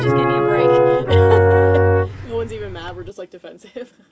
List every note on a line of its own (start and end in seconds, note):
0.00 0.53 C#4
0.00 1.02 F4
0.00 1.04 G#4
0.07 1.08 C#3
0.54 1.05 B3
1.05 2.10 F#2
1.05 2.07 A#3
1.05 2.08 C#4
1.05 2.08 F#4